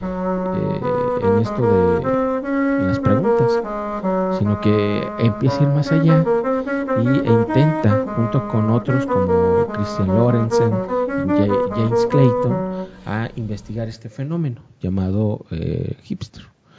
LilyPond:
\new Staff \with { instrumentName = "bassoon" } { \time 4/4 \tempo 4 = 149 fis2 b4 ais8 gis8 | ais4 c'4 cis'4. c'8 | ais4 gis4 fis4 gis4~ | gis4. cis4 cis'8 c'8 ais8 |
c'8 cis'8 c'8 cis'8 ais8 dis'4 c'8 | gis2 cis'8 b8 ais4 | gis4 fis8 gis8 ais8 fis8 b8 cis'8 | d'8 b8 gis8 ais8 b4 fis4 | }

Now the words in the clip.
eh, en esto de en las preguntas, sino que empieza a ir más allá y, e intenta, junto con otros como Christian Lorenzen y Ja- James Clayton, a investigar este fenómeno llamado eh, hipster.